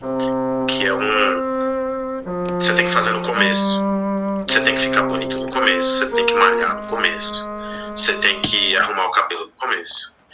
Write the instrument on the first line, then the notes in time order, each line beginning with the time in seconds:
bassoon
0.02 C3
1.11 C4
2.25 F3
3.35 G3
4.46 C3
5.52 C4
6.11 A#3
6.67 G#3